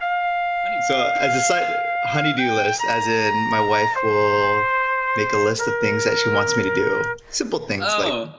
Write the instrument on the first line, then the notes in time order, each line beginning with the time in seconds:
trumpet
0.00 F5
2.37 G5
2.79 A#5
3.95 C5
5.59 A#4